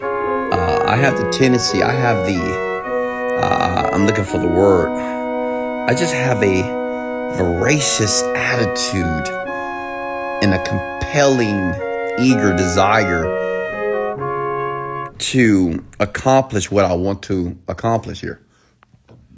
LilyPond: <<
  \new Staff \with { instrumentName = "trumpet" } { \time 4/4 \tempo 4 = 127 cis''1 | fis''4 e''4 dis''2 | e''4 fis''2.~ | fis''1~ |
fis''8 e''8 dis''2 fis''4 | gis''1~ | gis''4 f''4 fis''4 f''4 | dis''2 cis''2 | }
  \new Staff \with { instrumentName = "horn" } { \time 4/4 gis'4 ais'4 b'4 ais'8 b'8 | cis''4 ais'4 b'2 | a'4 fis'4 b'2~ | b'1 |
cis''4 b'2 cis''4~ | cis''1~ | cis''2 dis''4 cis''4~ | cis''4 c''4 gis'2 | }
  \new Staff \with { instrumentName = "trombone" } { \time 4/4 f'4. fis'8 gis'4 fis'4 | cis'4 fis'2. | e'4 dis'2.~ | dis'1 |
cis'8 fis'2.~ fis'8 | f'1~ | f'4 ais'4 gis'2 | ais'4 gis'8 fis'8 f'2 | }
  \new Staff \with { instrumentName = "tuba" } { \time 4/4 cis'8 c'8 ais4 f4 fis8 gis8 | ais4 fis4 b2 | cis'4 dis'4 b2~ | b1 |
ais4 b2 fis4 | cis'1~ | cis'2 c'4 cis'4 | fis4 gis4 cis2 | }
>>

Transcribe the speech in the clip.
uh, I have the tendency, I have the, uh, I'm looking for the word. I just have a voracious attitude and a compelling, eager desire to accomplish what I want to accomplish here.